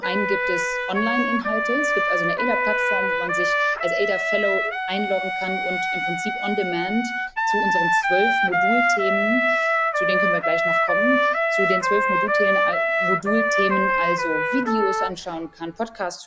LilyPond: \new Staff \with { instrumentName = "trumpet" } { \time 4/4 \tempo 4 = 127 b'2 cis''4 d''4~ | d''4 b'2 d''4 | e''2 fis''2~ | fis''2.~ fis''8 a''8~ |
a''4 g''4 f''4 e''4~ | e''4 d''4 e''4 d''4 | e''4 c''4 d''4 e''4 | d''4 c''4 b'4 a'4 | }